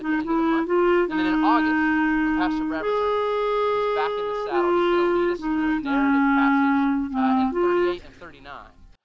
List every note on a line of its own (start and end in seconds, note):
0.00 0.21 D#4
0.24 0.66 E4
0.66 1.08 F4
1.08 2.79 D#4
2.79 4.50 G#4
4.50 5.36 F4
5.38 5.81 D#4
5.81 7.10 C#4
7.10 7.51 C4
7.51 7.94 F4